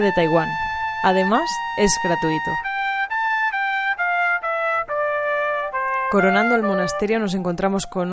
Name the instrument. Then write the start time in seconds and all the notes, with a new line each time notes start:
trumpet
0.00 A5
1.33 A#5
2.63 G5
3.09 A5
3.52 G5
3.97 F5
4.42 E5
4.88 D5
5.72 C5
6.18 F5
6.61 D5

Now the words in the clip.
de Taiwán. Además, es gratuito. Coronando el monasterio nos encontramos con